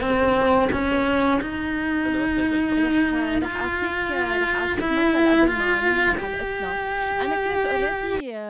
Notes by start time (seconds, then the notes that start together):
0.00 C4
0.72 C#4
1.41 D#4
3.42 F4
4.80 E4
5.47 F4
6.17 G4